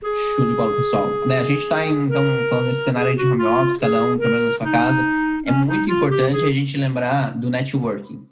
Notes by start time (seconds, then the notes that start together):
0.02 G#4
2.09 A#4
2.95 G#4
3.15 F#4
3.36 F4
3.79 G#4
4.17 A#4
4.62 D#4
5.43 C#4
5.66 D#4
5.87 F4
6.08 G4
6.30 G#4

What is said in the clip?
Show de bola, pessoal. Né, a gente está, então, falando nesse cenário de home office, cada um trabalhando na sua casa é muito importante a gente lembrar do networking.